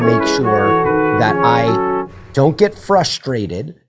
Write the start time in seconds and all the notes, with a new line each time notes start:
0.00 A3 C#4 E4 C#5
0.19 G#3 B4
0.40 F#3 F#4 A4 C#5
0.61 E3
0.84 D#3 B4
1.25 F3 C#4 G#4 C#5
1.66 F#3 F#4 A4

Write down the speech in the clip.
make sure that I don't get frustrated